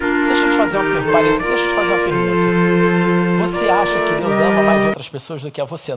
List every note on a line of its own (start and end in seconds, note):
0.00 0.70 A#3
0.00 0.70 D4
0.00 0.69 F4
0.00 1.04 A#4
0.70 1.39 D#3
0.70 1.41 D#4
0.70 1.04 G4
1.04 1.39 A4
1.04 1.38 C5
1.38 2.10 A#3
1.38 4.22 F4
1.38 2.11 A#4
1.38 2.09 D5
2.10 3.52 F3
2.10 3.52 A4
2.10 3.51 C5
3.52 3.88 A#3
3.52 4.94 A#4
3.52 4.23 D5
3.88 4.21 A3
4.21 4.92 G3
4.21 4.92 G4
4.21 4.94 D#5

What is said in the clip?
deixa eu te fazer uma, parei, deixa eu te fazer uma pergunta. Você acha que Deus ama mais outras pessoas do que a você?